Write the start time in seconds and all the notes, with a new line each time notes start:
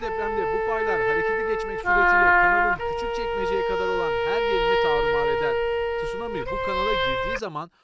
0.00 A4
1.83 F4
2.79 A#4
6.46 C5